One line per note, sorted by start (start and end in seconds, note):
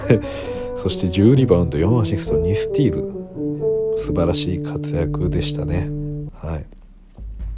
0.00 0.21 D4
0.21 0.43 C#4
0.43 0.88 B3
0.88 1.33 F#3
1.34 1.79 B2
1.80 2.25 E3
2.26 2.68 A3
2.68 3.12 G3
3.12 3.34 F#3
3.35 3.58 D3
3.60 4.03 A3
4.03 6.27 D3